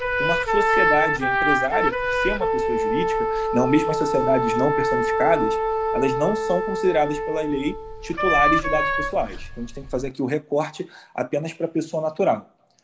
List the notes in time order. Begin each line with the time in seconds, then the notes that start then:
0.00 B4
0.46 A4
1.20 G4
1.71 A4
1.91 B4
2.39 A4
8.16 D5
8.62 C#5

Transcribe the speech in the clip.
uma sociedade empresária, por ser uma pessoa jurídica, não, mesmo as sociedades não personificadas, elas não são consideradas pela lei titulares de dados pessoais. Então, a gente tem que fazer aqui o recorte apenas para a pessoa natural.